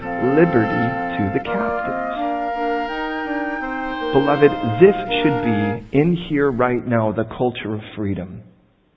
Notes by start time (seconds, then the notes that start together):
0.00 F3 C4 A4 F5
1.44 A#3 F4 D5
1.80 C4 D#5
2.14 D4 A#4 F5
2.54 A#3 D4
2.88 D#4 G5
3.24 D4
3.59 C4 C5
3.99 A#3
4.34 G#3 F5
5.05 A#3 D4 A#4
5.42 G#4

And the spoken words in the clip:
liberty to the captives. Beloved, this should be in here right now the culture of freedom.